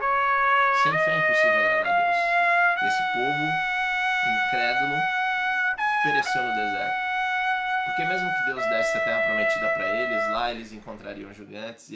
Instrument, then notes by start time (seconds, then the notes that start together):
trumpet
0.00 C#5
0.91 D#5
1.84 F5
2.76 F#5
5.77 G#5
6.25 F#5
8.56 E5